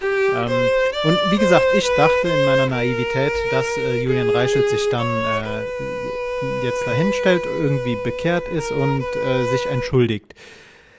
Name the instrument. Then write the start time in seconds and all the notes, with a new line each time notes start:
violin
0.01 G4
0.47 C5
0.92 D5
1.37 C5
1.81 B4
2.24 C5
2.71 A#4
4.07 G#4
4.97 C#5
5.44 B4
8.56 A#4
8.99 B4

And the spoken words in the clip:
Ähm, und wie gesagt, ich dachte in meiner Naivität, dass äh, Julian Reichelt sich dann äh, jetzt dahinstellt, irgendwie bekehrt ist und äh, sich entschuldigt.